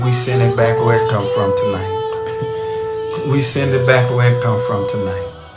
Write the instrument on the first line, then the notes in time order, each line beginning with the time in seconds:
horn
0.00 F#4
0.29 G4
0.56 A4
1.19 B4
1.76 A4
3.58 B4